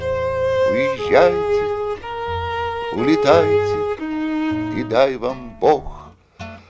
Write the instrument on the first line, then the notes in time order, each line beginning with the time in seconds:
violin
0.00 C5
0.97 G#4
2.01 A#4
2.97 G#4
3.99 D#4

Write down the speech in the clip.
уезжайте, улетайте и дай вам Бог.